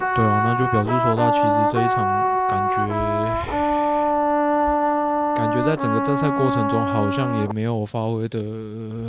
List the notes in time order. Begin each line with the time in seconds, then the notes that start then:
0.00 F#4
0.87 E4
1.17 D4
1.74 F#4
2.89 E4
3.50 D4
5.76 C#4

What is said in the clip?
对啊，那就表示说他其实这一场感觉感觉在整个正赛过程中好像也没有发挥的，